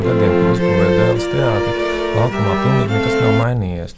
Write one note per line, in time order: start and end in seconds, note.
0.00 1.16 F3
0.00 0.57 A3
0.00 0.58 C4
0.00 0.58 F4
0.58 2.31 F4
0.58 1.15 A4
0.58 1.15 C5
1.15 1.74 A#3
1.15 2.86 A#4
1.15 2.30 D5
1.74 2.29 A3
2.29 2.85 G3
2.29 2.85 G4
2.29 2.87 E5
2.85 3.42 A3
2.85 3.42 C4
2.85 3.43 A4
2.85 3.43 F5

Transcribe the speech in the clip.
gadiem, kad uzbūvēja Dēls teātri, laukumā pilnīgi nekas nav mainījies.